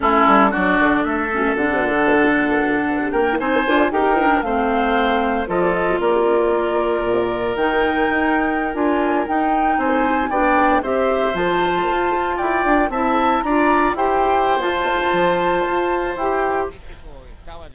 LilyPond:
<<
  \new Staff \with { instrumentName = "flute" } { \time 4/4 \tempo 4 = 115 a'4 d''4 e''4 fis''4~ | fis''2 g''8 gis''4 g''8~ | g''8 f''2 dis''16 d''16 dis''8 d''8~ | d''2~ d''8 g''4.~ |
g''8. gis''4 g''4 gis''4 g''16~ | g''8. e''4 a''2 g''16~ | g''8. a''4 ais''4 g''4~ g''16 | a''2. g''4 | }
  \new Staff \with { instrumentName = "oboe" } { \time 4/4 e'4 fis'4 a'2~ | a'2 ais'8 c''4 ais'8~ | ais'8 c''2 a'4 ais'8~ | ais'1~ |
ais'2~ ais'8. c''4 d''16~ | d''8. c''2. d''16~ | d''8. e''4 d''4 c''4~ c''16~ | c''1 | }
  \new Staff \with { instrumentName = "clarinet" } { \time 4/4 cis'4 d'4. cis'8 d'4~ | d'2~ d'8 dis'8 f'8 g'8 | d'8 c'2 f'4.~ | f'2~ f'8 dis'4.~ |
dis'8. f'4 dis'2 d'16~ | d'8. g'4 f'2~ f'16~ | f'8. e'4 f'4 g'4~ g'16 | f'2. g'4 | }
  \new Staff \with { instrumentName = "bassoon" } { \time 4/4 a8 g8 fis8 d8 a4 d4~ | d2 ais8 c'8 d'8 dis'8~ | dis'8 a2 f4 ais8~ | ais4. ais,4 dis4 dis'8~ |
dis'8. d'4 dis'4 c'4 b16~ | b8. c'4 f4 f'4 e'16~ | e'16 d'8 c'4 d'4 e'4~ e'16 | f'4 f4 f'4 e'4 | }
>>